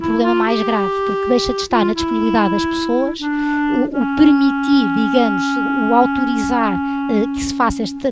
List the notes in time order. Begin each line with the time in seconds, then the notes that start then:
0.00 E4
0.22 F4
0.46 G4
1.70 F4
1.94 E4
3.18 D4
3.89 C#4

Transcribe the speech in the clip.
problema mais grave, porque deixa de estar na disponibilidade das pessoas o, o permitir, digamos, o autorizar que se faça este